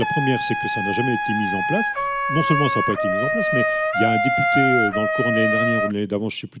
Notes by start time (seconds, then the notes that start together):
0.00 G#5
1.95 C#5
2.95 D#5
3.92 F5
4.92 D#5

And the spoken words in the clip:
La première, c'est que ça n'a jamais été mis en place. Non seulement ça n'a pas été mis en place, mais il y a un député euh, dans le courant de l'année dernière ou de l'année d'avant, je ne sais plus